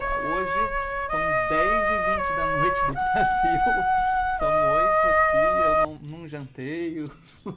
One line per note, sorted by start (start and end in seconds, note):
0.00 1.08 C#5
1.08 2.17 D#5
2.17 2.90 C#5
2.94 4.39 F#5
4.39 5.85 D#5